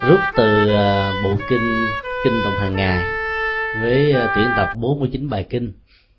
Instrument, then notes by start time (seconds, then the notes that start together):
oboe
0.00 G4
0.33 A4
0.67 B4
1.38 C#5
2.03 B4
2.73 A4
4.12 G4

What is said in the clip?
rút từ ờ, bộ kinh kinh tụng hàng ngày với tuyển tập 49 bài kinh.